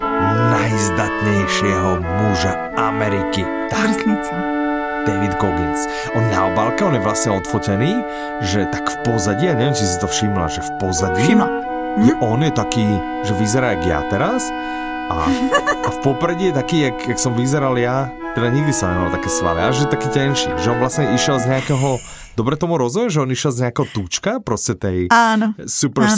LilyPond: <<
  \new Staff \with { instrumentName = "flute" } { \time 4/4 \tempo 4 = 89 a'8 b'8 cis''4 d''4 e''4~ | e''2 fis''2~ | fis''4 e''2 fis''4~ | fis''1~ |
fis''1~ | fis''1~ | fis''2. gis''4~ | gis''4 fis''2 e''4 | }
  \new Staff \with { instrumentName = "oboe" } { \time 4/4 e'4 a'2 gis'4 | a'1~ | a'1~ | a'1~ |
a'16 fis'4 b'2~ b'8.~ | b'1~ | b'1 | cis''2 b'8 a'8 gis'4 | }
  \new Staff \with { instrumentName = "clarinet" } { \time 4/4 cis'8 d'8 e'4 fis'4 b4 | cis'8 d'8 e'8 cis'8 d'2~ | d'4 e'2 d'4~ | d'1~ |
d'16 fis'8 cis'8 dis'2~ dis'8.~ | dis'1~ | dis'2. e'4~ | e'2 dis'4 b4 | }
  \new Staff \with { instrumentName = "bassoon" } { \time 4/4 a,4 a8 gis8 fis4 e4 | a8 b8 cis'8 a8 d'2~ | d'4 cis'2 d'4~ | d'4~ d'16 d2~ d8.~ |
d16 ais4 b2~ b8.~ | b1~ | b2. e'8 dis'8 | cis'8 b8 a4 b4 e4 | }
>>